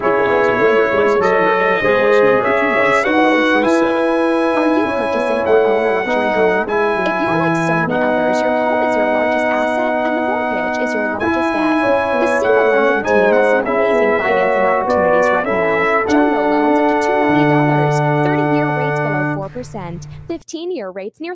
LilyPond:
<<
  \new Staff \with { instrumentName = "trumpet" } { \time 4/4 \tempo 4 = 99 cis''2 dis''2 | e''4 fis''4 gis''2~ | gis''4 fis''2 gis''4~ | gis''4 fis''2.~ |
fis''2~ fis''8 gis''4.~ | gis''8 fis''4 gis''8 fis''8 e''4.~ | e''8 d''4 e''4 fis''4.~ | fis''1 | }
  \new Staff \with { instrumentName = "horn" } { \time 4/4 gis'4 cis''2 c''4 | cis''4 b'2. | cis''2 b'2~ | b'1~ |
b'2.~ b'8 cis''8~ | cis''4. c''4 gis'4 cis''8~ | cis''8 b'4 a'2~ a'8~ | a'1 | }
  \new Staff \with { instrumentName = "trombone" } { \time 4/4 e'2 a'4 gis'4~ | gis'4 fis'4 e'2~ | e'2 dis'4 e'4~ | e'4 dis'2.~ |
dis'2~ dis'8 e'4.~ | e'4 cis'8 dis'4 e'4 fis'8~ | fis'4. e'4 d'4.~ | d'1 | }
  \new Staff \with { instrumentName = "tuba" } { \time 4/4 cis'8 b8 a8 gis8 fis4 gis4 | cis'4 dis'4 e'4. dis'8 | cis'8 b8 a4 b8 a8 gis8 fis8 | e4 b2.~ |
b2~ b8 e'8 dis'8 cis'8 | b8 a4 gis4 cis'8 b8 ais8~ | ais8 b4 cis'4 d'4.~ | d'8 d2.~ d8 | }
>>